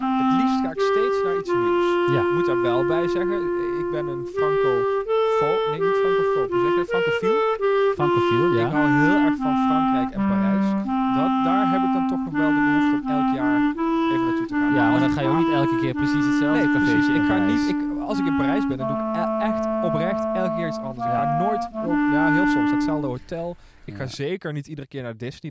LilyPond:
\new Staff \with { instrumentName = "clarinet" } { \time 4/4 \tempo 4 = 83 c'4 g'4 f'2~ | f'2 g'4 a'4 | g'4 f'8 ais'8 a'8 g'8 f'4 | d'4 c'4 g4 c'4~ |
c'4 d'4 c'8 d'8 e'4 | d'4 e'4 d'2~ | d'4 cis'4 a2~ | a4 ais4 a16 d'4.~ d'16 | }